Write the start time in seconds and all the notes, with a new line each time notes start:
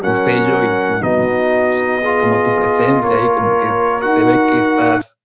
0.00 F#3 C#4 A#4 F#5
1.00 B3 D#4 F#4 D#5
2.01 F4 G#4
3.00 A#3 A#4 C#5
4.01 D#4 F#4 F#5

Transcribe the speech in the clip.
tu sello y tu pues, como tu presencia y como que se ve que estás